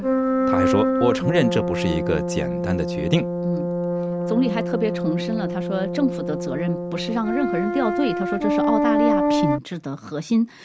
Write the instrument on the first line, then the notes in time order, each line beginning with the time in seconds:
bassoon
0.00 C4
1.19 F3
7.22 F4
8.39 D4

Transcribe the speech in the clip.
他还说，我承认这不是一个简单的决定。嗯总理还特别重申了，他说政府的责任不是让任何人掉队，他说这是澳大利亚品质的核心。